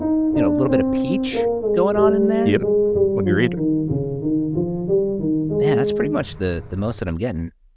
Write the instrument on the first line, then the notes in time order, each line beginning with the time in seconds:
tuba
0.00 D#4
0.35 D4
0.67 C4
1.33 A#3
1.62 G#3
1.96 G3
2.62 G#3
2.94 G3
3.24 F3
3.56 D#3
3.90 C#3
4.21 D#3
4.55 F3
4.88 G3
5.19 D#3
5.49 G#3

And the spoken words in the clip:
you know, a little bit of peach going on in there. Yep. What do you read? Man, that's pretty much the the most that I'm getting.